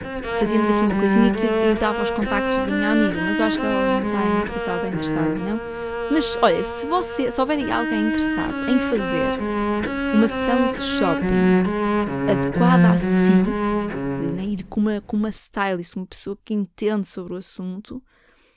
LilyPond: \new Staff \with { instrumentName = "cello" } { \time 4/4 \tempo 4 = 134 c'8 ais8 gis4 g4 a4 | ais4 c'4 d'4 dis'4 | c'4 gis4 ais4 dis4 | ais1~ |
ais4 dis'2 cis'4 | c'4 gis4 cis'4 c'4 | cis'4 fis4 gis4 cis4 | f4 fis4 gis4 cis4 | }